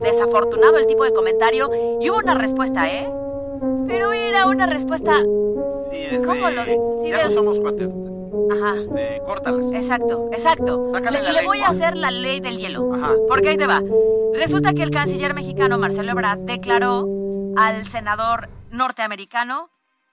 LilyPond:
\new Staff \with { instrumentName = "tuba" } { \time 4/4 \tempo 4 = 108 ais4 a2 ais4 | c'4 cis'4. c'8 ais4 | c'4 gis4 cis'4 b4 | ais4 gis4 fis4 gis4 |
cis'4 b4 ais4 b4 | cis'4 fis2 b8 a8 | g4 a4 d4 fis4 | g4 fis4 g2 | }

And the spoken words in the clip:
Desafortunado el tipo de comentario. Y hubo una respuesta, ¿eh? Pero era una respuesta. Sí, es de. ya no somos cuates. Ajá. Este, córtalas. Exacto, exacto. Sácale le, le voy a hacer la ley del hielo. Ajá. Porque ahí te va. Resulta que el canciller mexicano Marcelo Ebrard declaró al senador norteamericno.